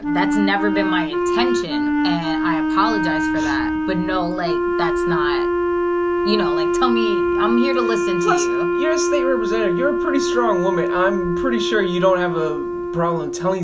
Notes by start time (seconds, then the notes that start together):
0.00 D4
0.53 D#4
1.09 F4
1.66 D4
2.19 D#4
4.42 F4